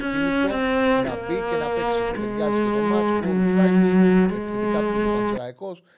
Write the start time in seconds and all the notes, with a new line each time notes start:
0.00 C#4
0.50 C4
1.07 A#3
2.16 G#3
3.24 F#3
4.29 G#3